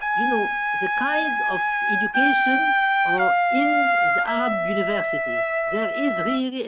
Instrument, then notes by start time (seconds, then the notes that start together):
trumpet
0.00 G#5
2.13 G5
3.19 F5
4.26 E5